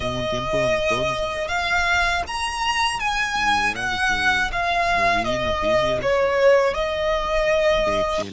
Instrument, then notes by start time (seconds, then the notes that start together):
violin
0.00 D#5
1.48 F5
2.27 A#5
2.99 G#5
3.75 F#5
4.52 F5
5.24 D#5
6.02 C#5
6.74 D#5